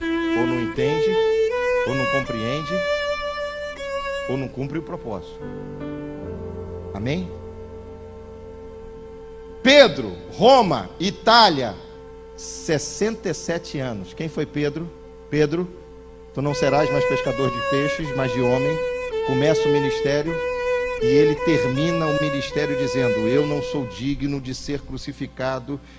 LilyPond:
\new Staff \with { instrumentName = "violin" } { \time 4/4 \tempo 4 = 80 e'4 a'4 b'8 cis''8 d''4~ | d''4 cis''4 a'2~ | a'1~ | a'1~ |
a'1~ | a'2 b'4 cis''4 | b'4. a'4. b'4 | a'8 b'8 cis''4 b'2 | }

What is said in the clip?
ou não entende, ou não compreende, ou não cumpre o propósito. Amém? Pedro, Roma, Itália, 67 anos. Quem foi Pedro? Pedro, tu não serás mais pescador de peixes, mas de homem. Começa o ministério e ele termina o ministério dizendo: Eu não sou digno de ser crucificado